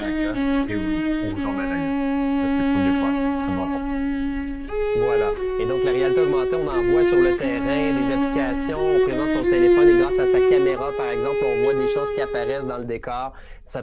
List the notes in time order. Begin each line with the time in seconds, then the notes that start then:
0.00 D#4
0.33 C#4
0.67 D#4
1.35 C#4
4.68 G#4
5.36 F#4
6.71 F4
7.39 C#4
8.76 F#4
9.10 D#4
9.42 F4
10.07 F#4
10.75 G#4